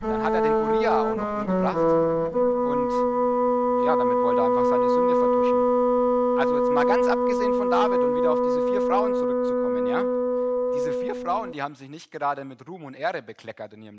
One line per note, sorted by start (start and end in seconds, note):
0.02 1.16 A3
1.16 1.44 G#3
1.46 1.72 F#3
1.72 2.29 E3
2.31 11.53 B3